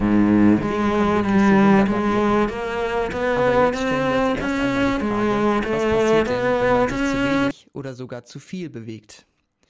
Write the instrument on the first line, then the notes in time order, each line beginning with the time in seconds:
cello
0.00 G#2
0.61 G#3
1.24 G3
1.87 G#3
2.48 A#3
3.12 B3
3.73 C4
4.40 C#4
5.00 G#3
5.64 A3
6.26 B3
6.89 C#4